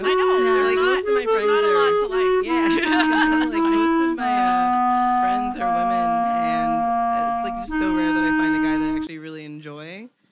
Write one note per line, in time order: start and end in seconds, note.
0.00 1.02 F#4
1.02 1.20 G#4
1.24 1.40 A4
1.40 2.07 G#4
2.07 2.42 F#4
2.45 2.80 E4
2.81 3.50 D#4
3.50 4.16 E4
4.16 5.55 B3
5.57 7.66 A#3
7.67 9.07 D#4